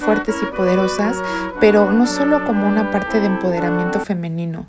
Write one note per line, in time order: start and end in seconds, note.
0.00 0.25 D4
0.00 0.25 F#4
0.00 0.24 B4
0.25 0.49 C#4
0.25 0.51 E4
0.25 0.51 A#4
0.25 0.51 C#5
0.49 1.00 B3
0.49 1.26 F#4
0.49 1.02 B4
0.49 0.99 D5
0.99 1.53 F#3
0.99 1.53 A#4
0.99 1.50 C#5
1.26 1.51 E4
1.50 2.05 B2
1.50 3.06 D4
1.50 2.01 F#4
1.50 2.00 B4
2.01 2.51 A4
2.01 2.53 D5
2.07 2.53 F#3
2.51 3.04 G3
2.51 3.52 G4
2.51 3.05 B4
3.05 3.55 C3
3.05 3.52 E4
3.05 4.04 A4
3.52 4.04 D3
3.52 3.78 D4
3.52 4.04 F#4
3.82 4.04 C4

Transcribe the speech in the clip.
fuertes y poderosas, pero no solo como una parte de empoderamiento femenino,